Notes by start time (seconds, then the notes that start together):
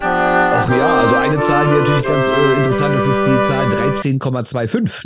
0.00 F3 B3 D4 G4
0.67 D#3 C4 G4 C5
1.32 D3 F4 A4 D5
1.69 B4
2.02 C3 G4 C5 E5
2.68 G3 B4 D5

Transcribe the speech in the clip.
Ach ja, also eine Zahl, die natürlich ganz äh, interessant ist, ist die Zahl 13,25.